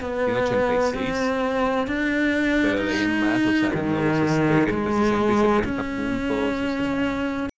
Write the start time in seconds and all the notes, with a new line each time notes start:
0.00 B3
0.94 C4
1.87 D4
2.77 D#4
3.74 D#3
4.70 G#3
5.64 C#4